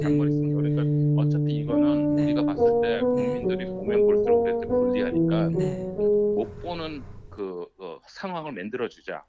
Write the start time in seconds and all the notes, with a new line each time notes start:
0.00 D3
1.69 D4
2.57 A#3
2.99 B3
3.42 F#3
3.86 G#3
4.25 A#3
4.69 B3
5.11 E3
5.54 F#3
5.96 G#3